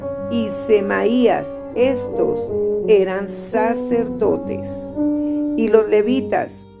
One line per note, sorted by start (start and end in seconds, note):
0.00 1.75 C#4
1.75 2.10 B3
2.12 2.47 A#3
2.48 2.81 G#3
2.81 3.52 F#3
3.52 4.22 B3
4.24 4.94 C#4
4.94 5.63 D4
5.63 6.34 G#3